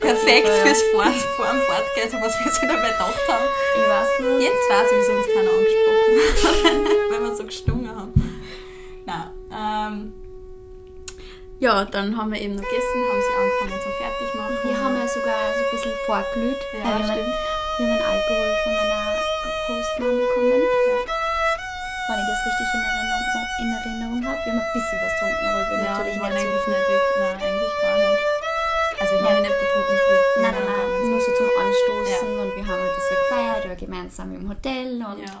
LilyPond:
\new Staff \with { instrumentName = "violin" } { \time 4/4 \tempo 4 = 57 a'4 cis''4 e''4 cis''4 | b'4 a'4 gis'4 fis'4~ | fis'1 | b'4 cis''2. |
dis''2. b'4 | e''8 fis''2~ fis''8 e''4~ | e''4 cis''4 d''4 e''8 d''8 | cis''4 b'2 cis''4 | }